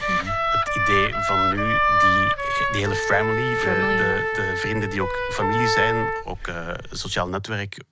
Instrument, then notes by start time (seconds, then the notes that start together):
oboe
0.00 D5
0.25 E5
0.65 D5
1.11 E5
1.56 D5
2.36 C#5
2.84 A4
4.99 B4
5.39 A4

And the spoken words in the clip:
Mhm. Het idee van nu, die, die hele family, de, de, de, vrienden die ook familie zijn, ook uh, sociaal netwerk